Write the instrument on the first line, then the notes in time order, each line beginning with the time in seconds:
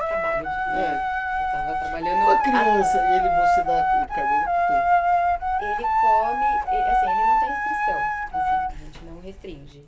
flute
0.00 E5
0.43 F#5
2.01 A5
2.39 G#5
2.81 F#5
3.21 F5
3.63 F#5
4.09 G#5
4.45 F5
5.39 F#5
5.58 G#5
5.82 A5
6.22 G#5
6.65 F#5
7.06 A5
7.46 G#5
8.31 F#5